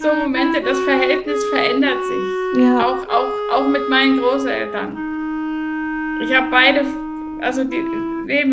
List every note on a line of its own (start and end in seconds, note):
0.00 0.28 D#4
0.33 0.61 E4
0.61 1.22 F#4
1.24 1.82 G#4
1.82 3.04 F#4
3.06 4.89 G#4
4.92 7.66 D#4
7.66 8.27 E4